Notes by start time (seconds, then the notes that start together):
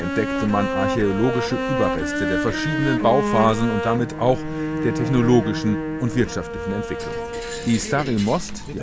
0.00 C#4
0.49 C4
1.01 A#3
1.50 C4
1.99 D4
2.51 D#4
3.00 G#3
3.49 A#3
3.98 D#3
6.26 A#3